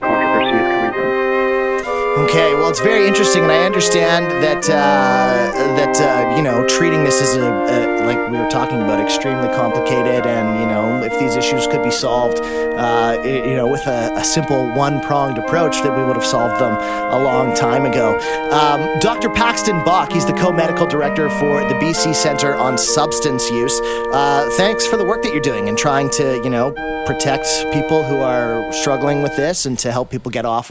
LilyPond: <<
  \new Staff \with { instrumentName = "trumpet" } { \time 4/4 \tempo 4 = 65 c''8 d''8 dis''4 f''4 dis''8 d''8 | dis''4 d''4 c''4 dis''4 | f''4 g''2 f''4~ | f''4 dis''4.~ dis''16 g''4~ g''16~ |
g''4.~ g''16 f''2 g''16~ | g''8. c''4 d''4 dis''4 f''16~ | f''8. d''2.~ d''16~ | d''4 g''2. | }
  \new Staff \with { instrumentName = "flute" } { \time 4/4 g'4 c''4 d''4 c''4~ | c''4 b'4 g'4 c''4~ | c''8 ais'4. c''2 | ais'1~ |
ais'8. c''2 ais'4~ ais'16~ | ais'8. gis'2 ais'4 c''16~ | c''8. ais'2.~ ais'16~ | ais'1 | }
  \new Staff \with { instrumentName = "horn" } { \time 4/4 dis'8 f'8 g'4 gis'4 g'4 | gis'8 f'8 d'8 dis'16 f'16 dis'4 g'4 | f'4 dis'2. | d'4 ais2 dis'4~ |
dis'2~ dis'8. d'4 dis'16~ | dis'4.~ dis'16 f'4 ais4 f'16~ | f'1~ | f'4 dis'2. | }
  \new Staff \with { instrumentName = "bassoon" } { \time 4/4 c4 c'4 b4 c'4 | f4 g4 c4 c'4 | d'4 dis'8 d'8 c'8 ais8 gis4 | ais4 dis2 dis'4~ |
dis'8. c'4 gis4 ais4 dis16~ | dis8. gis4 g8 f8 g4 a16~ | a8. ais2.~ ais16~ | ais4 dis2. | }
>>